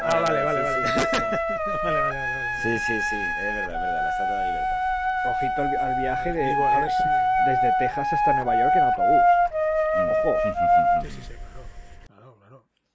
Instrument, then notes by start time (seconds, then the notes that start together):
flute
0.00 E5
1.58 D#5
2.10 G#5
3.71 F#5
6.35 G#5
6.85 F#5
7.90 G#5
8.43 F#5
8.96 F5
9.50 D#5
10.53 F5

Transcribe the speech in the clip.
Ah, vale, vale, sí, sí, sí. vale, vale, vale, vale. Sí, sí, sí, es verdad, es verdad, la Estatua de la Libertad. Ojito al, vi- al viaje de, Digo, a ver de- si- desde Texas hasta Nueva York en autobús. Mm. Ojo. Sí, sí, sí, claro. Claro, claro.